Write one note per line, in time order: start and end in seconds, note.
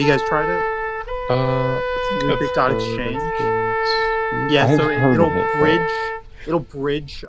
0.00 1.03 A4
1.06 3.13 B4
3.13 4.67 A4
4.67 5.19 G#4
5.19 6.23 A4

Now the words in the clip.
you guys tried it? Uh, I Rubic dot exchange. it. Yeah, I've so it, heard it'll of it, but- bridge. It'll bridge.